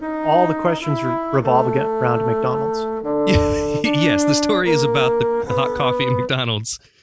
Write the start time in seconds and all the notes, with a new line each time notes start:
0.00 D#4
0.81 E4
1.42 A3
3.03 D3
3.83 D4
4.64 A#3
5.46 B3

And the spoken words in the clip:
All the questions re- revolve around McDonald's. yes, the story is about the, the hot coffee at McDonald's